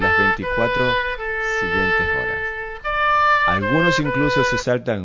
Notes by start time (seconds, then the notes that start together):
0.00 A4
0.42 B4
1.18 A4
2.84 D5
3.61 C5
4.04 B4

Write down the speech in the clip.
las 24 siguientes horas. Algunos incluso se saltan